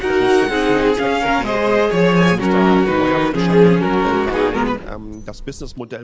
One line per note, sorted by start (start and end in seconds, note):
0.00 0.48 D#4
0.00 0.47 F#4
0.00 0.49 A#4
0.00 0.95 F#5
0.47 0.96 C4
0.47 0.95 D#4
0.47 1.21 G#4
0.98 1.44 C#4
0.98 1.42 C#4
0.98 1.45 F5
1.21 1.44 A#4
1.42 1.89 G#3
1.42 2.38 G#4
1.42 1.90 C5
1.42 1.92 D#5
1.90 2.37 F3
1.90 2.38 C#5
1.90 2.15 C#5
2.15 2.39 G#5
2.37 2.85 F#3
2.37 2.86 C#4
2.37 3.33 F#4
2.37 2.86 A#4
2.86 3.34 D#3
2.86 3.32 D#4
2.86 3.33 B4
3.32 3.81 F3
3.32 4.27 C#4
3.32 3.80 G#4
3.80 4.04 F#3
3.80 4.75 F#4
3.80 4.28 A#4
4.04 4.28 G#3
4.30 4.52 B3
4.30 4.53 D#4
4.30 4.53 G#4
4.52 4.76 G#3
4.52 4.77 B3
4.52 4.65 A#4
4.66 4.78 B4